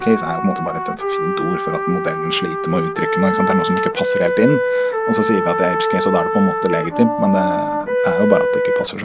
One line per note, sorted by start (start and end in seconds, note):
0.00 0.98 F#4
0.98 2.95 G4
2.95 3.93 A4
3.95 4.92 B4
4.92 6.89 A4
6.89 7.86 D4
7.86 8.84 B4